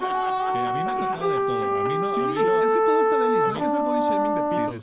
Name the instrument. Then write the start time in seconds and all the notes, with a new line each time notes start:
trombone
0.00 F#4
1.20 G4
2.35 A4
3.58 D4